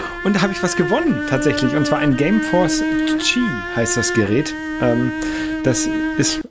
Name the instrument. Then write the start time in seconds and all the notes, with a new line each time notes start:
cello
0.00 F4
1.07 D4
2.11 D#4
3.18 F4
4.28 D#4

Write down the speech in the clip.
und da habe ich was gewonnen, tatsächlich. Und zwar ein Gameforce Chi heißt das Gerät. Ähm, das ist